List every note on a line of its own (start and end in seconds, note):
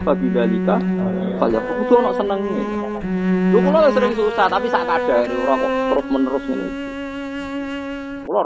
0.00 1.50 F#3
1.53 2.26 B3
2.26 3.01 G#3
3.02 3.75 F#3
3.75 4.12 G#3
4.12 4.49 A#3
4.49 5.24 B3
5.25 5.99 C4
5.99 8.24 C#4